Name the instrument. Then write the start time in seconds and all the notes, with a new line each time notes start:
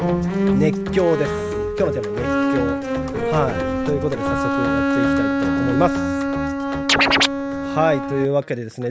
double bass
0.00 F3
0.28 G3
0.92 G#3
2.20 C#4
2.82 C4
3.17 A#3
3.50 C4
4.15 C#4